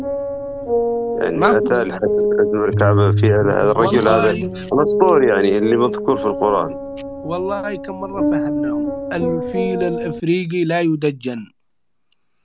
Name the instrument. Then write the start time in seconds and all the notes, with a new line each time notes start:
tuba
0.00 C#4
0.66 A#3
1.36 G#3
1.67 F#3
2.02 G#3
2.71 G#2
3.40 C#3
4.06 F3
4.39 F#3
4.75 G#3
6.09 C#4
8.17 D4
8.83 C#4
9.19 B3
9.53 A#3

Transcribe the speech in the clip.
يعني ما لحجم الكعبة فيلة. هذا الرجل هذا والله الأسطوري يعني اللي مذكور في القرآن. والله كم مرة فهمناهم. الفيل الأفريقي لا يدجن.